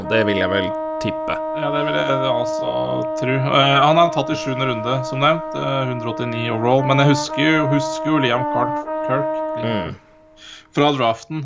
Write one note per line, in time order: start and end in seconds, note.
0.00 6.78 D#4
6.78 7.28 D4
7.28 8.32 D#4
8.35 8.85 D4
8.85 9.89 D#4